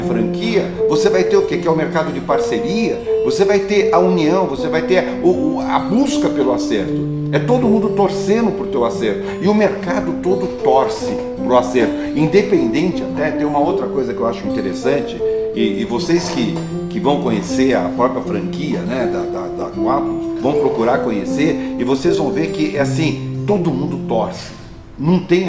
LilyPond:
\new Staff \with { instrumentName = "tuba" } { \time 4/4 \tempo 4 = 79 f4 a4 f4 ais4 | a8 g8 a4 b4 c'4 | d'4 d4 g2~ | g4 c'8 b8 a8 b8 c'8 d'8 |
b8 e'8 c'8 d'8 g4 c'8 ais8 | a8 g8 f8 e8 f4 c'4 | f4 f'4 e'4 a8 b8 | c'4 g4 c4 f4 | }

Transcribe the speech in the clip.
franquia, você vai ter o quê? Que é o mercado de parceria. Você vai ter a união, você vai ter o, o, a busca pelo acerto. É todo mundo torcendo por teu acerto. E o mercado todo torce pro acerto. Independente até, tem uma outra coisa que eu acho interessante, e, e vocês que, que vão conhecer a própria franquia né, da, da, da Quapo, vão procurar conhecer, e vocês vão ver que é assim, todo mundo torce. Não tem